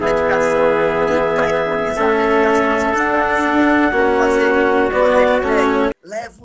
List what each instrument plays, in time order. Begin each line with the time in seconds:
0.00 bassoon E3, cello B3, trumpet G#4, clarinet E5
1.95 bassoon A3, cello C#4, trumpet A4
2.93 cello D4, bassoon D4, clarinet F#5
3.91 bassoon A#3, cello C#4, trumpet F#4
4.91 bassoon B3, cello B3, clarinet D5
5.41 bassoon A3, cello C#4, clarinet C#5